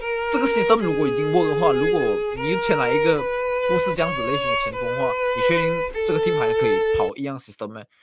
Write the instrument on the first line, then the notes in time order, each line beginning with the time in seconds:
violin
0.00 A#4
0.80 G#4
2.36 A#4
3.17 B4
3.97 C#5
4.72 B4
5.94 A4